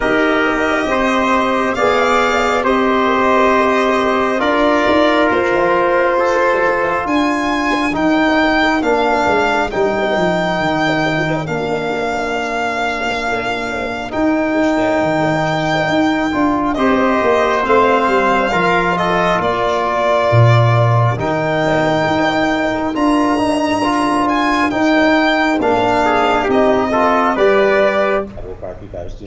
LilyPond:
<<
  \new Staff \with { instrumentName = "violin" } { \time 4/4 \tempo 4 = 68 dis''2 f''4 dis''4~ | dis''4 d''4 c''2 | gis''4 g''4 f''4 g''4~ | g''4 f''2. |
g''2. dis''4 | f''4. dis''8 d''2 | g''2 ais''4. gis''8 | g''4 f''4 dis''4 d''4 | }
  \new Staff \with { instrumentName = "trumpet" } { \time 4/4 ais'4 c''4 d''4 c''4~ | c''4 ais'2 a'4 | ais'1~ | ais'1~ |
ais'2. c''4~ | c''4 ais'8 a'8 ais'2~ | ais'1~ | ais'4. gis'8 g'8 a'8 b'4 | }
  \new Staff \with { instrumentName = "trombone" } { \time 4/4 g'2 gis'4 g'4~ | g'4 f'2.~ | f'4 dis'4 d'4 dis'4~ | dis'4 d'2. |
dis'2~ dis'8 f'8 g'4 | c'4 f'2. | dis'2 f'8 dis'8 f'4 | dis'4 d'4 dis'8 f'8 g'4 | }
  \new Staff \with { instrumentName = "tuba" } { \time 4/4 dis'4 c'4 b4 c'4~ | c'4 d'8 dis'8 f'2 | d'4 dis'4 ais8 gis8 g8 f8 | dis4 ais2. |
dis'4 dis4 dis'8 d'8 c'8 ais8 | a8 g8 f4 ais4 ais,4 | dis4 dis'4 d'2 | dis'4 ais4 c'4 g4 | }
>>